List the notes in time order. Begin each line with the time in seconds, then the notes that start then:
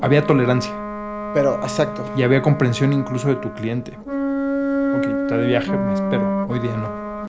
0.00 G#3
4.04 C#4
5.66 G3
6.48 G#3